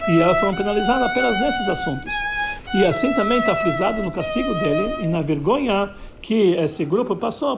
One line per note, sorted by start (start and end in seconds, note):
0.00 0.51 E5
0.51 2.05 F#5
2.05 2.58 G#5
2.67 2.90 F#5
2.90 4.18 E5
4.18 5.24 D#5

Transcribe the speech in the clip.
E elas foram penalizadas apenas nesses assuntos. E assim também está frisado no castigo dele e na vergonha que esse grupo passou